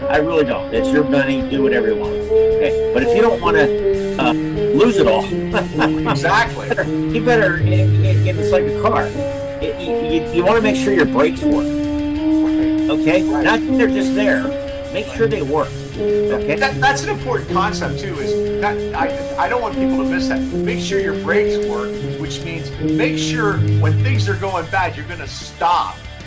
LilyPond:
\new Staff \with { instrumentName = "tuba" } { \time 4/4 \tempo 4 = 79 cis'4 c'4 gis4 a4 | ais8 gis8 g8 dis8 gis8 g8 f8 dis8 | cis4 dis4 gis,4 gis4 | cis'4 ais4 c'4 d'4 |
dis'2 c'4 cis'4 | cis4 gis4 cis4 f8 cis8 | gis4 cis'4 c'4 f8 g8 | gis4 cis4 dis4 gis,4 | }